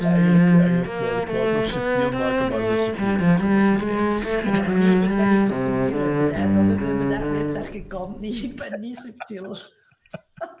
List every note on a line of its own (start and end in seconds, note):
0.00 0.85 F3
0.85 1.27 A#3
1.27 1.69 A3
1.71 2.12 B3
2.12 2.51 C4
2.51 2.94 A3
2.98 3.19 G3
3.19 3.40 F3
3.40 3.80 G3
3.80 4.22 G#3
4.23 4.43 A3
4.43 4.65 G3
4.65 5.08 F#3
5.08 5.50 G3
5.50 5.92 C3
5.92 6.34 D3
6.35 6.77 G2
6.78 7.19 C#3
7.19 7.62 D3